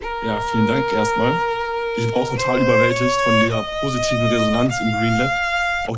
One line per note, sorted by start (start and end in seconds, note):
0.02 2.36 A#4
2.36 2.90 C5
2.90 3.49 C#5
3.50 4.68 D#5
4.70 5.87 F5